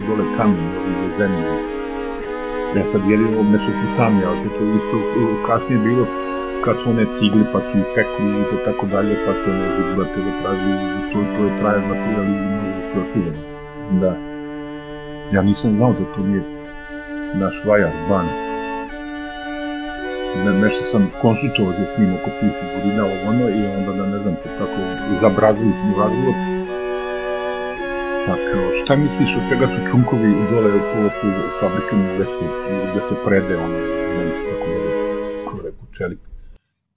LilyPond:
<<
  \new Staff \with { instrumentName = "violin" } { \time 4/4 \tempo 4 = 54 gis'2. ais'4 | b'4 cis''4 dis''2 | e''4 fis''4 e''2 | fis''1 |
a''4 fis''2 f''4~ | f''2 fis''4 a''4 | gis''2 fis''4 e''4~ | e''4 dis''4 cis''4 b'4 | }
  \new Staff \with { instrumentName = "violin" } { \time 4/4 dis'2 gis'4 ais'4 | gis'4 fis'2 b'4 | a'8 g'8 fis'4 b'4 a'4~ | a'1~ |
a'2 b'4 cis''4~ | cis''1 | d''4 cis''8 b'8 ais'4 b'4 | cis''4 b'4 gis'2 | }
  \new Staff \with { instrumentName = "viola" } { \time 4/4 b8 cis'8 dis'8 cis'8 dis'2~ | dis'4 cis'4 b4 fis'4 | e'4 d'2 cis'4 | d'1 |
a4 d'4 fis'4 gis'4~ | gis'2 cis'4 fis'4~ | fis'4 f'4 cis'4 gis'4 | fis'2 e'4 dis'4 | }
  \new Staff \with { instrumentName = "cello" } { \time 4/4 gis8 ais8 b8 ais8 b8 gis8 g4 | gis4 ais4 b2 | cis'4 d'4 g4 a4 | d2. d'4 |
cis'4 d'2 cis'4~ | cis'2 a8 gis8 fis4 | b4 cis'4 fis4 gis4 | ais4 b4 cis'4 gis4 | }
>>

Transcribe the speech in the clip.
dole kamen, ovi da zemlju. E sad, jedino Mesopotamija, ali da to isto kasnije bilo, kad su one cigle, pa su i pekli i da tako dalje, pa su one zigurate pravili, to, to je trajan materijal i može da se očuva. Da. da. Ja nisam znao da to mi je naš vajar, Bane. Ne, nešto sam konsultovao za s njim oko tih figurina, ovo ono, i onda da ne znam, to tako, zabrazili smo u razgovor, Pa kao, šta misliš od čega su čunkovi dole po, po fabrikama u Leskovcu, da se prede ono, vuna i tako dalje? Kao rekao, čelik.